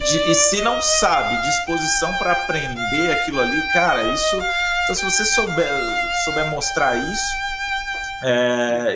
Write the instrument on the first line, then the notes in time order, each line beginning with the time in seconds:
violin
0.00 D5
0.56 D#5
1.11 F5
1.66 G5
2.75 F5
3.32 G5
3.87 D#5
4.40 F5
4.97 G5
5.46 F5
6.61 G5